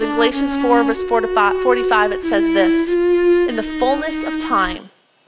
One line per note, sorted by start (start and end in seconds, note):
0.00 0.32 D4
0.32 0.94 C#4
0.94 2.22 F#4
2.23 2.86 E4
2.86 3.49 F4
3.49 4.76 D#4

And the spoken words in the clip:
In Galatians 4, verse 45, it says this In the fullness of time,